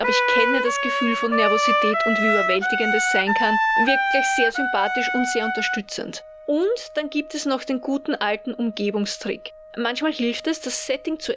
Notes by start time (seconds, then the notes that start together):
0.03 B4
0.64 C#5
1.30 D5
1.92 E5
2.60 F#5
3.26 A5
3.86 G5
4.53 F#5
5.81 D#5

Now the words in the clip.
aber ich kenne das Gefühl von Nervosität und wie überwältigend es sein kann, wirkt gleich sehr sympathisch und sehr unterstützend. Und dann gibt es noch den guten alten Umgebungstrick. Manchmal hilft es, das Setting zu